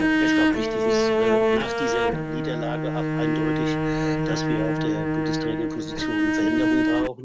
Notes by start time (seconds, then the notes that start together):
0.00 D#4
0.54 A3
1.61 A#3
2.12 D#3
5.98 D#4